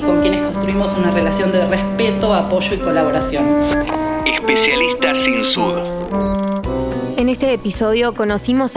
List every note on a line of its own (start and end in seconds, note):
0.00 0.53 D4
0.53 2.75 G3
2.78 3.33 C4
3.33 3.86 D4
3.86 4.41 D#4
4.41 4.68 A3
4.68 4.96 B3
4.98 5.54 C4
5.54 6.09 F3
6.09 6.63 G3
6.63 7.19 C3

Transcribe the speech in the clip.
con quienes construimos una relación de respeto, apoyo y colaboración. Especialista sin sud. En este episodio conocimos